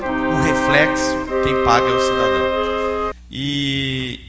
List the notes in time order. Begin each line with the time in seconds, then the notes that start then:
0.00 C3 D#4 G4 C5
1.25 C4 G4 C5 D#5
2.52 G#4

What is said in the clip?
o reflexo, quem paga é o cidadão. E,